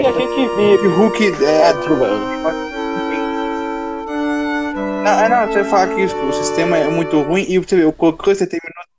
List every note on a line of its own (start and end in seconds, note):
0.00 1.35 A#3
0.00 1.35 F4
0.00 2.05 D5
0.00 1.38 A#5
1.35 2.00 B3
1.35 1.69 G4
1.35 4.06 G5
1.72 2.03 F4
2.00 2.67 C4
2.00 2.71 D#4
2.00 2.39 C5
2.40 2.71 A#4
2.69 4.04 C#4
2.69 4.06 E4
2.69 4.72 A4
4.05 4.73 D4
4.05 5.40 D4
4.05 4.73 F#5
4.72 5.42 G3
4.72 5.39 B4
4.72 6.07 E5
5.39 6.08 A3
5.39 6.08 C#4
5.39 7.42 A4
6.07 7.43 D3
6.07 7.43 F#4
6.07 7.42 D5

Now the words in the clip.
que a gente viu. de Hulk é, Ah, desculpa. Não, é, não, você vai falar que isso, que o sistema é muito ruim e você vê, o Custer terminou